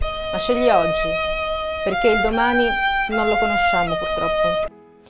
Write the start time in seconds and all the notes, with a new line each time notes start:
0.01 D#5
1.91 F5
2.32 G5
3.11 F5
3.87 D#5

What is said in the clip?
Ma scegli oggi, perché il domani non lo conosciamo purtroppo.